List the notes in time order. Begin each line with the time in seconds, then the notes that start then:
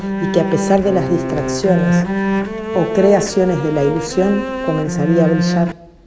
0.00 G3
0.81 C3
1.64 F3
2.05 G3
2.45 A3
3.29 A#3
4.10 C4
4.86 F3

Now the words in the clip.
y que a pesar de las distracciones o creaciones de la ilusión comenzaría a brillar